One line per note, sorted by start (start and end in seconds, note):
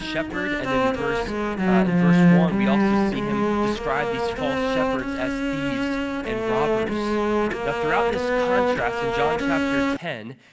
0.00 0.29 D#4
0.33 0.64 D4
0.64 0.94 C4
0.94 1.26 A#3
1.27 1.57 G#3
1.57 1.86 F#3
1.86 2.48 F3
2.50 3.12 G3
3.14 3.76 G#3
3.76 4.37 A#3
4.37 4.99 C4
4.99 6.24 C#4
6.24 6.87 A3
6.88 7.51 G#3
7.52 8.13 A#3
8.13 8.76 B3
8.78 9.39 A#3
9.39 9.97 C#4